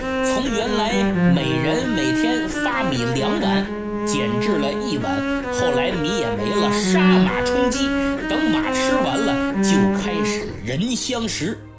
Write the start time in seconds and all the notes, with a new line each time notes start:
0.00 C4
0.46 A#3
0.65 G#3
0.91 G3
1.14 F3
1.38 D#3
1.82 D#4
2.52 D4
2.72 C4
2.95 A#3
3.17 G#3
3.42 G3
3.65 G#3
5.01 C#4
5.43 B3
5.94 A#3
6.37 G#3
6.82 F#3
7.28 B3
7.73 C#4
8.20 D#4
8.63 C4
9.08 C#4
9.54 G3
10.02 G#3